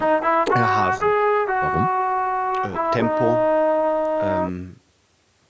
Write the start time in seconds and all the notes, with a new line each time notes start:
0.00 D#4
0.22 E4
0.50 F#4
1.00 G#4
1.47 F#4
2.74 E4
3.00 D#4